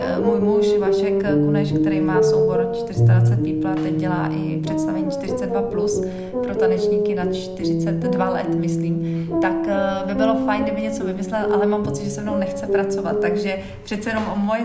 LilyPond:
\new Staff \with { instrumentName = "tuba" } { \time 4/4 \tempo 4 = 142 c'8 ais8 gis4 g4 d4 | dis4 a4 ais4 ais,4 | dis2. dis'4 | cis'8 b8 ais8 gis8 fis4 b8 a8 |
gis4 fis4 e4 b4 | e2 e'4 cis'4 | c'4 cis'4 fis4 gis4 | cis4 cis'4 g4 gis4 | }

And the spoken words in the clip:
eh, můj muž Vašek Kuneš, který má soubor 420 people, teď dělá i představení 42+, plus pro tanečníky na 42 let, myslím, tak eh, by bylo fajn, kdyby něco vymyslel, ale mám pocit, že se mnou nechce pracovat. Takže přece jenom o moje